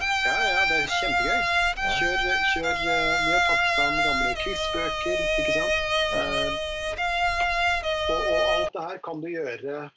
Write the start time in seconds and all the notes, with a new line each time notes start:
0.00 G5
0.88 F5
1.76 G5
2.62 F5
4.35 D#5
6.97 F5
7.83 D#5